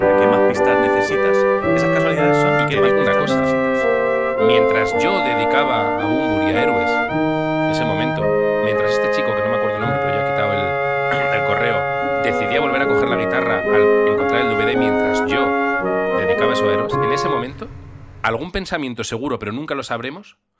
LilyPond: <<
  \new Staff \with { instrumentName = "trumpet" } { \time 4/4 \tempo 4 = 110 g'4 d''2 e''4 | f''4 d''4 e''2 | f''2. g''4 | f''4 g''2 dis''4~ |
dis''2 f''2~ | f''1 | dis''2 f''4 fis''4 | f''4 dis''2 cis''4 | }
  \new Staff \with { instrumentName = "horn" } { \time 4/4 d'4 g'4 b'4 cis''4 | d''4 b'4 c''2~ | c''4 ais'2.~ | ais'2. c''4~ |
c''2 cis''2~ | cis''2.~ cis''8 gis'8 | ais'4 gis'2.~ | gis'4 ais'4 gis'2 | }
  \new Staff \with { instrumentName = "trombone" } { \time 4/4 b4 d'4 g'2 | a'4 g'2. | c'4 d'2 dis'4 | d'4 dis'2. |
gis'1~ | gis'2. cis'4~ | cis'4 c'4 cis'4 dis'4 | cis'4. c'16 ais16 c'4 f'4 | }
  \new Staff \with { instrumentName = "tuba" } { \time 4/4 g4 b4 g4 e4 | d4 g4 c'4 ais4 | a4 ais2 dis'4 | ais4 dis2 gis4~ |
gis2 cis2~ | cis2 cis'8 b8 ais8 gis8 | fis4 gis4 cis'4 c'4 | cis'4 fis4 gis4 cis4 | }
>>